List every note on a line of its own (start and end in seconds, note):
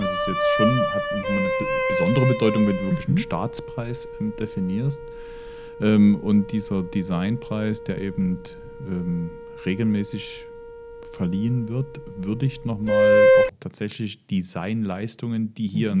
0.01 1.23 D5
1.23 3.06 C5
3.06 12.86 A#4
12.87 13.48 C5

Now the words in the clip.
Also es ist jetzt schon, hat nochmal eine besondere Bedeutung, wenn du wirklich mhm. einen Staatspreis ähm, definierst. Ähm, und dieser Designpreis, der eben ähm, regelmäßig verliehen wird, würdigt nochmal auch tatsächlich Designleistungen, die hier mhm.